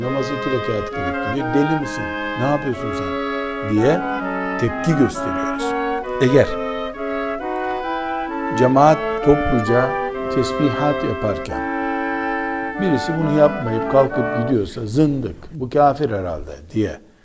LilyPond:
<<
  \new Staff \with { instrumentName = "flute" } { \time 4/4 \tempo 4 = 132 dis''2 f''4 g''4 | gis''2 e''2~ | e''16 fis''4 dis''2 cis''8.~ | cis''16 fis''4 dis''2 e''8.~ |
e''16 fis''4 g''4 a''4 e''8.~ | e''16 f''4 g''4 e''4.~ e''16~ | e''4~ e''16 g''2~ g''8. | fis''4 e''2 d''4 | }
  \new Staff \with { instrumentName = "oboe" } { \time 4/4 c''2 cis''8 c''8 ais'4 | c''2 cis''2~ | cis''8. b'8 a'4 gis'8 fis'8 e'8.~ | e'16 cis''4 b'4 dis''4 cis''8.~ |
cis''16 b'2 a'4 cis''8.~ | cis''16 d''2 c''4.~ c''16~ | c''4~ c''16 a'2~ a'8.~ | a'4 b'4 a'8 g'8 fis'4 | }
  \new Staff \with { instrumentName = "clarinet" } { \time 4/4 gis'2. dis'4~ | dis'2 gis'2~ | gis'16 cis'2 c'4 cis'8.~ | cis'4~ cis'16 fis'8 gis'8 a'4 gis'8.~ |
gis'16 fis'4 e'2 a'8.~ | a'4~ a'16 g'2~ g'8.~ | g'4~ g'16 e'2~ e'8. | d'4. cis'16 b16 cis'4 a4 | }
  \new Staff \with { instrumentName = "bassoon" } { \time 4/4 gis2 cis'4 dis'4 | gis2 cis'2~ | cis'16 a8 gis8 fis4 gis4 cis8.~ | cis16 ais4 b4 c'4 cis'8.~ |
cis'16 dis'4 e'4 cis'4 a8.~ | a16 d'4 b4 c'4.~ c'16~ | c'4~ c'16 cis'2~ cis'8. | d'4 g4 a4 d4 | }
>>